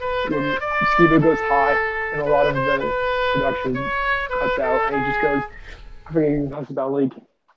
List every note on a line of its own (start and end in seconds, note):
0.00 0.30 B4
0.31 0.60 C5
0.60 1.19 D5
1.19 2.23 A4
2.25 2.54 B4
2.54 2.79 C5
2.79 3.68 B4
3.74 4.29 C#5
4.29 4.59 B4
4.62 4.91 A4
4.91 5.50 G#4